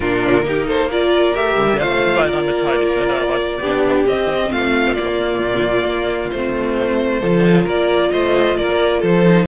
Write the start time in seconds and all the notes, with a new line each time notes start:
0.00 A#2 D4 F4 A#4
0.42 A#3 D#4 G4
0.66 A4 C5
0.90 F4 A#4 D5
1.34 A3 G4 E5
1.55 G3
1.78 A3 F4 C5 F5
2.24 A#3 A#4 D5
3.59 B3 D4 G4
4.06 C4 D#5
4.50 A3 F4 F5
4.94 A#3 D5
5.39 A#2
5.84 A#3
6.30 A3 C5
6.36 C4
7.19 F3 F4 A4
7.64 A#3 A#4 D5
8.12 A3 C5 D#5
8.56 A#3 A#4 D5
9.00 F3 A4 C5
9.24 D#4